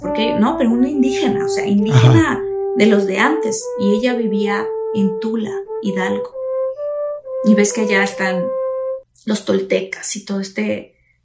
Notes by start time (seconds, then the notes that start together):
0.01 D4
0.44 E4
0.69 F#4
0.91 G4
1.77 A4
2.26 G4
3.16 A4
3.60 B4
4.07 A4
5.43 G4
5.65 A4
5.84 B4
6.32 C5
6.76 D5
7.24 C5
7.67 B4
8.11 C5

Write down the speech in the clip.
Porque no, pero un indígena, o sea, indígena de los de antes. Y ella vivía en Tula, Hidalgo. Y ves que allá están los toltecas y todo este